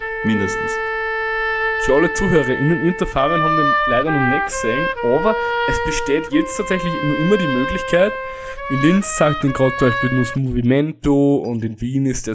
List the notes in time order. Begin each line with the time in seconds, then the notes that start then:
0.00 A4
3.17 D5
4.05 G4
4.51 C5
4.95 A#4
6.31 C5
8.56 C#5
9.00 D#5
9.46 C#5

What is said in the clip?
Mindestens. Für alle ZuhörerInnen, der Fabian haben den leider noch nicht gesehen, aber es besteht jetzt tatsächlich nur immer die Möglichkeit, in Linz sagt den gerade zum Beispiel nur das Movimento und in Wien ist der